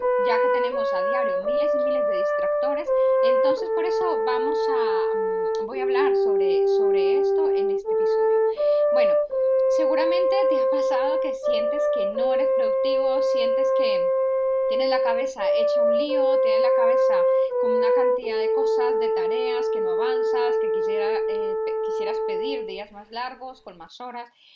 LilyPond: \new Staff \with { instrumentName = "horn" } { \time 4/4 \tempo 4 = 84 b'4 cis''4 d''2 | c''4 a'2. | g'2. a'4 | d''4 c''2. |
d''4 c''2.~ | c''4. d''4 c''4.~ | c''8 b'4 a'2~ a'8~ | a'1 | }